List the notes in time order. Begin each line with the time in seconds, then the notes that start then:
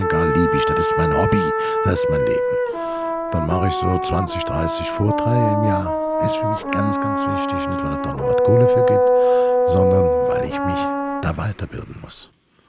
0.00 A4
1.94 B4
2.72 E4
3.49 F#4
4.27 E4
5.05 D4
5.83 D#4
6.62 C#4
8.19 B3
10.48 C#4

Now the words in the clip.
egal, liebe ich. Das ist mein Hobby. Das ist mein Leben. Dann mache ich so 20, 30 Vorträge im Jahr. Ist für mich ganz, ganz wichtig. Nicht, weil es doch noch was Kohle für gibt, sondern weil ich mich da weiterbilden muss.